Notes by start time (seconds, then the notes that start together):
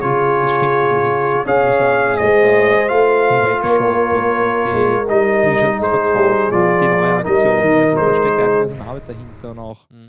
0.00 C#3 F4 G#4 C#5
1.45 C#4 G#4 C#5 F5
2.17 G#3 C5 D#5
2.88 A3 F4 F5
3.62 A#3 A#4 C#5
4.73 G#3
5.08 G3 D#4 D#5
5.78 G#3 G#4 C5
6.15 G3
6.51 F3 F4 D5
7.21 G3 D#4 A#4 D#5
7.60 D#3
7.96 G#3 C5
8.34 G#4